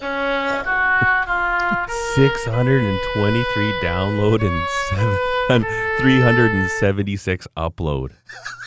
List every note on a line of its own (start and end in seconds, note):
0.01 0.63 C#4
0.64 1.26 F#4
1.26 1.88 F4
1.88 2.50 A#4
2.51 4.38 B4
4.38 4.97 C#5
4.97 5.60 B4
5.61 6.86 A4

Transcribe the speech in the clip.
623 download and seven, 376 upload.